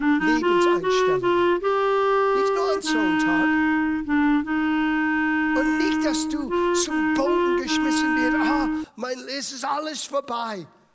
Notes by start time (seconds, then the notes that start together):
0.00 D4
0.19 D#4
0.40 F4
0.80 F#4
1.20 F4
1.60 G4
2.83 D#4
4.04 D4
4.43 D#4
6.47 F4
6.85 D#4
7.22 F4
7.64 D#4